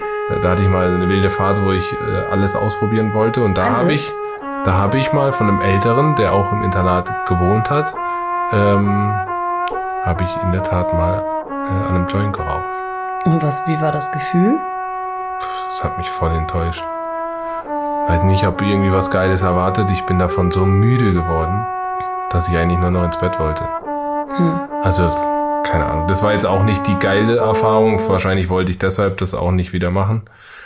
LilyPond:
\new Staff \with { instrumentName = "trombone" } { \time 4/4 \tempo 4 = 68 gis'1~ | gis'4 cis'8 dis'8 f'2 | fis'4 f'4 fis'8 f'8 fis'8 e'8 | dis'4 cis'4 fis'2~ |
fis'2. e'4 | d'4 cis'4 fis'4 g'4 | fis'2 e'4 d'8 cis'8 | d'2 cis'4 a4 | }